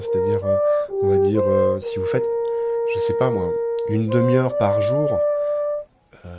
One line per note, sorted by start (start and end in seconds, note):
0.00 0.42 A#4
0.42 0.87 D5
0.89 1.33 G4
1.33 1.78 C5
1.81 4.07 A#4
4.07 4.49 C5
4.49 5.84 D5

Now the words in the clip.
C'est-à-dire, on va dire, si vous faites, je sais pas moi, une demi-heure par jour,